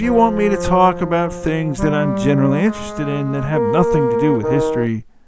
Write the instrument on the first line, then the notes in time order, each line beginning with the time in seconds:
bassoon
0.01 F3
1.76 G3
2.64 G#3
3.51 A#3
4.41 D#3